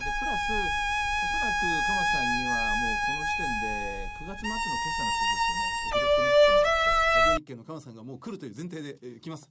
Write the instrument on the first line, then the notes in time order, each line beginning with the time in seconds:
violin
0.00 G#5
4.43 A#5
5.92 D5
6.64 E5